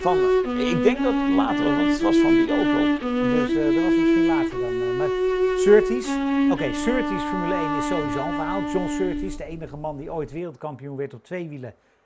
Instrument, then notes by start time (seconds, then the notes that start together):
viola
0.00 F#4
0.44 B3
0.95 C#4
1.48 D4
2.00 E4
2.48 D4
3.01 B3
3.49 E4
4.51 F#4
6.04 C#4
6.57 D4